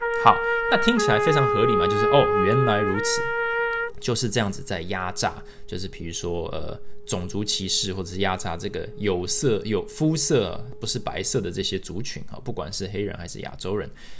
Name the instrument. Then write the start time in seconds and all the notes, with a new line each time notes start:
trumpet
0.00 A#4
0.96 G#4
2.93 A#4
3.88 G#4